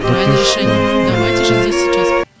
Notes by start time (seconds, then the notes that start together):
0.00 C4 G4 C5 D#5
0.31 A#3
0.55 G#3 C4
1.12 A3 F4 F5
1.69 A#3 A#4 C#5